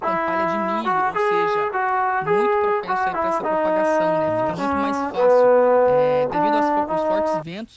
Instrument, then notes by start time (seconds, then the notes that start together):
trombone
0.02 E4
0.84 F#4
1.14 G#4
1.72 F#4
2.26 G#4
2.87 F#4
3.14 E4
3.43 D#4
4.57 C#4
5.15 B3
6.32 D4
6.87 D#4